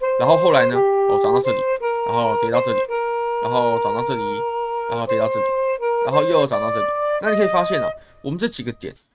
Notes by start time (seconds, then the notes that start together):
0.00 C5
0.72 G4
1.43 C5
1.79 A#4
2.51 C5
2.88 A#4
5.06 C5
5.78 A#4
6.09 C5
6.50 D5
7.23 D#5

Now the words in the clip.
然后后来呢，哦涨到这里，然后跌到这里，然后涨到这里，然后跌到这里，然后又涨到这里。那你可以发现啊，我们这几个点。